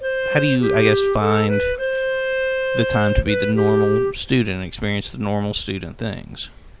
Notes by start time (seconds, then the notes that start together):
0.00 C5
0.60 G4
1.19 A4
1.48 B4
1.78 C5
3.26 B4
3.54 G4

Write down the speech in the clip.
how do you I guess find the time to be the normal student and experience the normal student things?